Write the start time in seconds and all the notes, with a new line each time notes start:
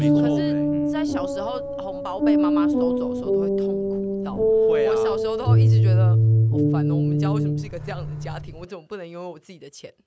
0.00 D4
1.11 C#4
2.18 D4
2.73 B3
3.24 G3
4.35 A3
5.45 A2
6.52 D3